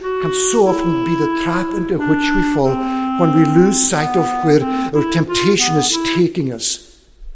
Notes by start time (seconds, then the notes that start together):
0.00 F#4
0.63 E4
1.96 D4
2.61 C4
3.93 B3
4.57 C4
4.92 E4
5.26 F4
5.56 B3
5.89 E4